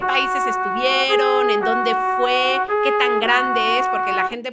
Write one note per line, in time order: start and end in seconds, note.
0.00 1.08 F#4
1.08 1.61 G#4
1.61 2.69 F#4
2.69 3.23 G#4
3.23 4.31 F#4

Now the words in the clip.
países estuvieron, en dónde fue, qué tan grande es, porque la gente